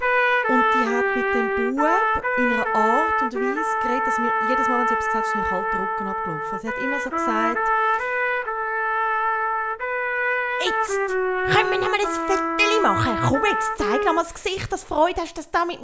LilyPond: \new Staff \with { instrumentName = "trumpet" } { \time 4/4 \tempo 4 = 135 b'4 a'4 g'2 | a'4 b'4 a'4. g'8 | a'1~ | a'2. b'4 |
e'4 a'4 b'4 a'4~ | a'2 b'2 | a'8 g'8 fis'2 e'4~ | e'2 a'4 gis'4 | }